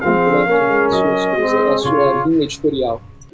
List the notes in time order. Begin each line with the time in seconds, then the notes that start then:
0.00 F3 C4 G#4 F5
0.45 A#3 C#4 A#4
0.68 G#3
0.91 F#3 D#5
1.37 G#3 C4 G#4
1.82 C#3 F4 C#5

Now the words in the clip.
completo as suas coisas, a sua linha editorial.